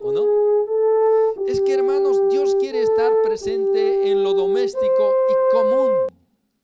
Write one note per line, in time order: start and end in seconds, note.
0.00 0.66 G#4
0.66 1.35 A4
1.36 2.70 G4
2.70 3.38 A4
3.41 4.74 G4
4.74 6.09 C5